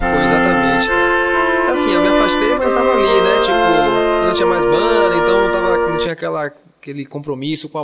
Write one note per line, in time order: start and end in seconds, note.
0.00 0.85 F3
0.00 0.87 C4
0.00 1.72 A4
0.00 0.85 F5
0.86 1.29 F4
0.86 2.61 F4
0.86 1.72 C5
1.32 1.73 E4
1.72 2.60 D4
1.72 2.59 B4
1.72 2.59 D5
2.59 3.05 C4
2.59 3.47 G4
2.59 4.33 C5
2.59 3.45 D#5
3.05 3.48 A#3
3.45 4.35 A3
3.45 6.07 F4
3.45 3.89 F5
3.93 4.34 D#5
4.34 6.07 A#3
4.34 6.07 A#4
4.34 6.07 D5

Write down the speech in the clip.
Foi exatamente, cara. Assim, eu me afastei, mas tava ali, né? Tipo, eu não tinha mais banda, então tava, não tinha aquela, aquele compromisso com a